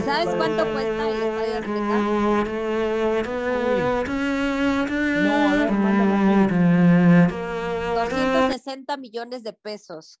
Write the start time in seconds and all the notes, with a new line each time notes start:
0.00 A3
1.65 G#3
2.46 A3
3.24 B3
4.06 C#4
4.88 D4
5.68 G3
6.50 F3
7.29 A#3
8.10 C4